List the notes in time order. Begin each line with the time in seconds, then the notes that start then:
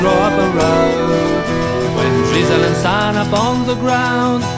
0.00 B3 D4 G5
0.07 B4
0.50 A#3 C#4 F#4 F#5
0.74 E5
0.97 B3 D4 D5
1.22 A3
1.44 G#3 E4 B4
1.69 F#4
1.90 A3 G4 A4 C#5
2.35 F#4 D5
2.42 D3